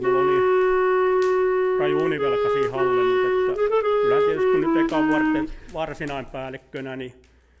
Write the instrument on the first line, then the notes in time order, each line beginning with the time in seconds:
clarinet
0.00 F#4
2.15 G#4
2.74 F#4
3.54 G#4
3.69 A4
3.82 G#4
4.34 F#4
4.61 E4
4.89 D#4